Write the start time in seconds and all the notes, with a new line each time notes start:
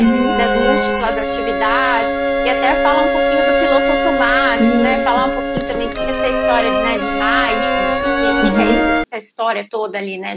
0.00 G#3 G#4 C5 F#5
1.04 C#4 C#5 F5
5.94 C4 D#5
6.96 C#4 C#5 F5
7.49 C4
8.01 A#3 C#4 F#5
8.53 D#4 F5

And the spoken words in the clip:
Uhum. Das múltiplas atividades. E até falar um pouquinho do piloto automático, né? Isso. né? Falar um pouquinho também o que é essa história né, de mindfulness, o que, uhum. que, é esse, essa história toda ali, né?